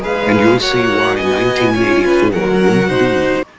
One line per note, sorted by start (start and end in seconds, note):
0.00 0.60 G#3
0.00 0.57 G#4
0.00 0.59 B4
0.00 0.61 F5
0.59 1.17 A#3
0.59 1.73 F#4
0.59 1.15 C#5
0.59 1.16 F#5
1.15 1.74 B3
1.15 1.72 D#5
1.15 2.31 G#5
1.73 2.32 C#4
1.73 2.30 F4
1.73 2.03 C#5
2.03 2.32 B4
2.31 2.88 F#3
2.31 3.43 F#4
2.31 2.87 A#4
2.31 3.43 F#5
2.87 3.43 D#4
2.87 3.43 C5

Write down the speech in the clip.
And you'll see why 1984 won't be